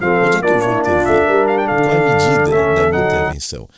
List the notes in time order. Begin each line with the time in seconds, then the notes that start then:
0.00 F3 C4 A4 F5
0.40 A#3 D4 F4 D5
0.61 E4 C#5
0.84 F4 D5
1.05 A3 E5
1.25 G3 A#4
1.47 F5
1.57 G5
1.66 D3 A4 F5
2.51 A3 C#4 E5
2.92 F#3 D#4 F#5